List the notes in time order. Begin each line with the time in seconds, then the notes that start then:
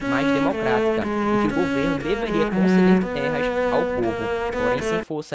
0.00 C#4
0.51 A3
1.03 G#3
1.50 C#4
2.01 A#3
2.26 G#3
2.51 F#3
3.02 B3
4.03 A#3
4.53 B3
4.79 A3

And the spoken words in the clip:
mais democrática, em que o governo deveria conceder terras ao povo. Porém, sem força